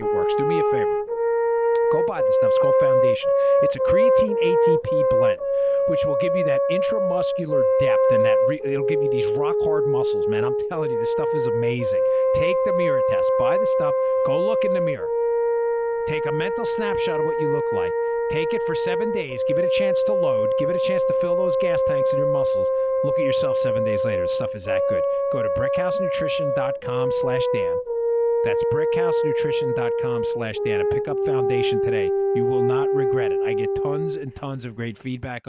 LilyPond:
\new Staff \with { instrumentName = "horn" } { \time 4/4 \tempo 4 = 56 gis'4 ais'4 c''4 cis''8 c''8 | ais'8 c''8 cis''2 c''4 | gis'2 ais'4 c''4~ | c''2 ais'2~ |
ais'2 c''2~ | c''2. cis''4~ | cis''4 b'4 ais'2~ | ais'8 gis'8 g'2. | }